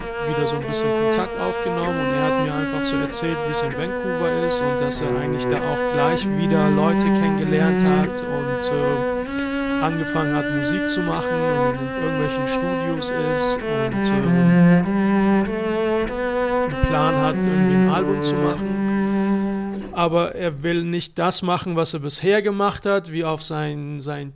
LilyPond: \new Staff \with { instrumentName = "cello" } { \time 4/4 \tempo 4 = 97 ais4 a4 ais4 c'4 | cis'4 ais4 b2 | b,4 b4 g2 | fis4 b2 cis'4 |
d'2 b4 c'4~ | c'4 b4 a8 g8 f4 | g4 a4 b4 c'4 | fis4 d4 g2 | }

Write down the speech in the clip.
wieder so ein bisschen Kontakt aufgenommen und er hat mir einfach so erzählt, wie es in Vancouver ist und dass er eigentlich da auch gleich wieder Leute kennengelernt hat und äh, angefangen hat, Musik zu machen und in irgendwelchen Studios ist und ähm, einen Plan hat, irgendwie ein Album zu machen aber er will nicht das machen, was er bisher gemacht hat, wie auf seinen, seinen